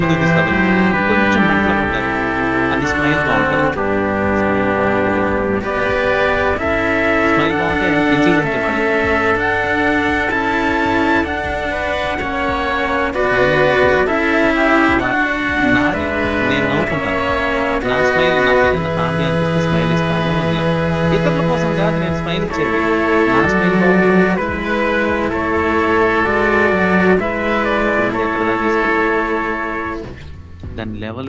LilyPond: <<
  \new Staff \with { instrumentName = "trumpet" } { \time 4/4 \tempo 4 = 64 c''4 b'8 a'2~ a'8 | g'2 d''4 e''4 | fis''4 e''4 fis''4 a''4 | fis''2 d''4 e''4 |
fis''4 e''2 dis''4 | e''1 | cis''4 d''4 b'4 cis''4 | d''4 e''8 d''8 cis''2 | }
  \new Staff \with { instrumentName = "oboe" } { \time 4/4 g'2. fis'4 | d'2 b'4 a'4~ | a'1~ | a'8 b'8 cis''4 b'4 a'8 g'8 |
fis'4 b'4 cis''4 b'4~ | b'1 | a'2 b'4 a'4~ | a'4 b'4 a'2 | }
  \new Staff \with { instrumentName = "cello" } { \time 4/4 e'4 d'4 e'4 d'8 c'8 | b2 g'4 e'4 | d'4 a4 d'4 e'4 | d'4 cis'4 fis'4 e'4 |
d'2 cis'4 fis'4 | gis'1 | e'4 fis'4 e'2 | fis'4 e'2. | }
  \new Staff \with { instrumentName = "cello" } { \time 4/4 e8 fis8 g4 c4 d4 | g,2 b4 cis'4 | d'4 cis'4 d'4 cis'4 | d'4 ais4 b4 cis'4 |
d'4 gis4 ais4 b4 | e1 | a4 fis4 gis4 a4 | gis8 fis8 gis4 a2 | }
>>